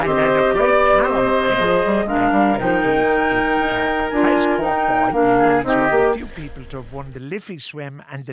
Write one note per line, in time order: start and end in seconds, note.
0.00 0.56 C4
0.00 1.53 G4
0.00 0.54 C5
0.00 0.56 D#5
0.54 1.06 B3
0.54 1.02 D5
0.54 1.07 D5
1.02 1.57 C4
1.02 2.04 C5
1.02 2.08 D#5
1.58 1.84 F3
1.58 2.07 G#4
1.85 2.05 G3
2.05 2.31 G#3
2.05 2.57 D4
2.05 5.38 A#4
2.05 2.58 F5
2.31 2.57 G3
2.58 2.82 F3
2.58 4.11 D#4
2.58 4.09 G5
2.82 3.58 D#3
3.60 4.11 D#4
4.09 4.60 D4
4.09 4.63 F4
4.09 4.60 G#5
4.60 5.10 D#4
4.60 5.12 D#4
4.60 5.12 G5
5.12 5.63 A#3
5.12 5.62 D4
5.12 5.63 F5
5.38 5.63 G#4
5.62 5.88 C4
5.62 5.87 D#4
5.62 6.18 G4
5.62 6.15 D#5
5.90 6.16 A#3
5.90 6.15 G4